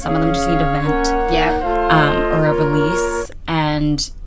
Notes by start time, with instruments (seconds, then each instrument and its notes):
0.00 bassoon C#4, clarinet G#4, oboe C#5, flute F5
0.82 bassoon A#3, clarinet C#4, flute F#5
1.25 clarinet D#4
1.59 bassoon A3, clarinet F4, oboe C5, flute F5
2.01 flute D#5
2.43 bassoon A#3, oboe A#4, flute C#5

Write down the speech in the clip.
Some of them just need a vent yeah um, or a release, and